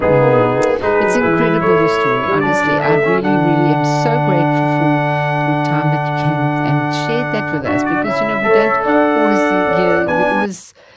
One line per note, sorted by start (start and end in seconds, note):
0.00 0.21 G#3
0.00 0.80 B3
0.00 0.79 D#4
0.00 0.81 G#4
0.21 0.41 A#3
0.42 0.59 B3
0.59 0.79 A#3
0.80 1.01 G#3
0.80 1.21 D#4
0.80 1.59 G#4
0.80 1.60 B4
1.02 1.22 F#3
1.21 1.61 E3
1.21 2.41 E4
1.59 2.21 A3
1.59 8.43 A4
1.59 2.40 C#5
2.26 2.44 G3
2.40 2.63 F#3
2.40 3.01 D4
2.40 2.80 D5
2.63 2.83 D3
2.80 3.21 A3
2.80 3.20 E5
3.03 3.22 C#4
3.21 7.64 D3
3.21 7.65 D4
3.21 7.64 F#5
7.64 8.05 D4
7.64 8.06 F#4
7.64 7.84 E5
7.85 8.03 D5
8.03 8.44 C#4
8.03 8.43 E4
8.03 8.84 E5
8.43 8.85 A3
8.43 10.04 A4
8.43 8.83 C#5
8.83 9.65 D4
8.83 10.44 D5
8.83 10.07 F#5
9.66 10.06 C#4
10.06 10.46 B3
10.06 10.46 D4
10.06 10.46 G#5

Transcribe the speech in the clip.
Mm. It's incredible, your story, honestly. I really, really am so grateful for your time that you came and shared that with us because, you know, we don't always hear, we always,